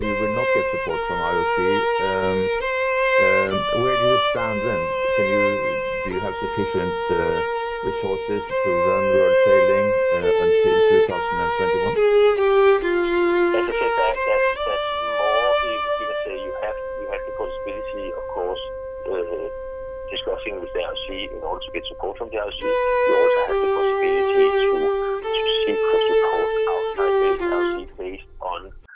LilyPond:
\new Staff \with { instrumentName = "violin" } { \time 4/4 \tempo 4 = 69 c''4 ais'2 c''4 | d''4 c''2 ais'4~ | ais'4.~ ais'16 c''2 a'16~ | a'8. ais'4 gis'8 g'8 f'4 ais'16~ |
ais'16 c''8 d''2 c''4~ c''16~ | c''1~ | c''2 b'4 g'4~ | g'4 a'2 g'8 f'8 | }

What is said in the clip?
you will not get support from IOC. Um, um, where do you stand then? Can you do you have sufficient uh, resources to run World Sailing uh, until 2021? As I said, that's more, you can say you have you have the possibility, of course, uh, discussing with the IOC in order to get support from the IOC. You also have the possibility to seek for support outside the IOC based on